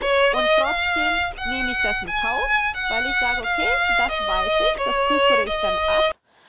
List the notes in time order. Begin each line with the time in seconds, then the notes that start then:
0.01 C#5
0.33 D#5
0.63 F5
1.37 F#5
2.07 G#5
2.74 F#5
3.43 F5
4.08 D#5
4.77 C#5
5.46 D#5